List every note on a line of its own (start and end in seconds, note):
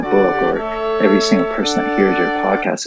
0.00 0.53 D3
0.00 0.27 F#4
0.00 0.54 D5
0.00 0.55 F#5
0.30 0.56 G4
0.54 1.60 A3
0.54 2.64 A4
0.54 1.59 C#5
0.54 1.61 E5
1.60 2.64 D4
1.60 2.64 D5
1.60 2.64 F#5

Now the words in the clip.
book or every single person that hears your podcast.